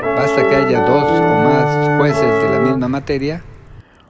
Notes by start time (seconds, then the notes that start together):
0.00 A3 C#4 A4 E5
0.36 G3
0.69 F#3 D4 F#5
1.07 E3
1.38 D3
2.08 A3 C#4 E5
2.44 G4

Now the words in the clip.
basta que haya dos o más jueces de la misma materia